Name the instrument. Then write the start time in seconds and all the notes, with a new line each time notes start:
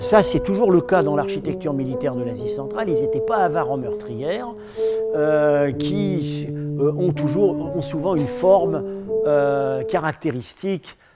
tuba
0.00 B3
0.93 G3
1.44 F#3
1.90 B3
2.38 G#3
2.86 A3
3.81 G#3
4.75 A3
5.71 D3
7.15 D4
7.63 C#4
8.12 B3
8.58 G3
9.06 A3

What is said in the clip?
ça, c'est toujours le cas dans l'architecture militaire de l'Asie centrale. Ils n'étaient pas avares en meurtrières, euh, qui euh, ont, souvent une forme caractéristique